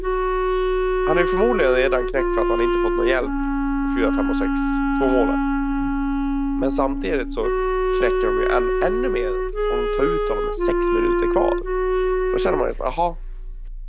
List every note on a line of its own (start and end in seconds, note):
0.00 2.11 F#4
2.13 3.19 F4
3.19 7.40 C#4
7.40 9.50 F#4
9.52 10.57 G#4
10.57 11.62 F4
11.62 12.67 F#4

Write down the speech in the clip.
han är förmodligen redan knäckt för att han inte fått någon hjälp på 4, 5 och 6, två målen. Men samtidigt så knäcker de ju än, ännu mer om de tar ut honom med sex minuter kvar. Då känner man ju, jaha.